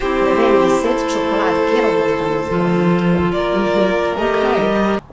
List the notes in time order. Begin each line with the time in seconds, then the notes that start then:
0.00 C4 E4 G4 C5
0.81 A3 A4
2.49 F3 F4
3.32 A#3 A#4 D5
4.16 A3 G4 D#5
4.58 G3